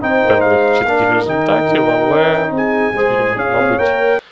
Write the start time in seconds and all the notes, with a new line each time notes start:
0.00 C4 D#4 C5 G5
0.24 A#3
0.40 G#3 F5
0.85 A#3 D4 A#4
1.25 D#3 D#4 G5
1.68 D#4
2.10 C#4
2.50 C4 G#4 G#5
2.93 G#3 G#4 C5
3.35 C#4 C#5 F5
3.56 C4
3.78 A#3 A#4 G5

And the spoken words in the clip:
певних чітких результатів, але, скажімо, мабуть,